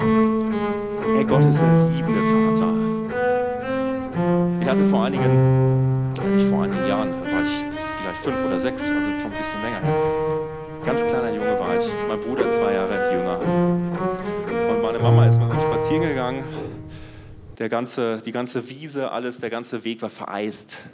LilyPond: \new Staff \with { instrumentName = "double bass" } { \time 4/4 \tempo 4 = 116 a4 gis4 a8 d8 e4 | a2 b4 c'4 | f4 g4 c2 | g4 c'4 d'4 dis'4 |
c'4 d'4 dis'4 dis4~ | dis4 ais4 b8 ais8 gis4 | ais4 b4 f4 fis8 gis8 | ais4 ais,4 dis2 | }